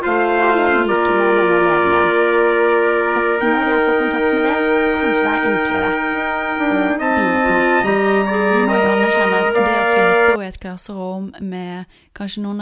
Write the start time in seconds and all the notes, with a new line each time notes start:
0.00 A3 F4 C5 F5
0.87 A#3 A#4 D5
3.40 D#3 D#4 G5
6.13 D#4
6.58 D4
6.98 C4 D#5 A5
7.42 F4
7.82 G3 G4 A#5
8.25 G#4 D5
8.68 A#4 D#5
9.12 G#3
9.52 A#3 D5 F5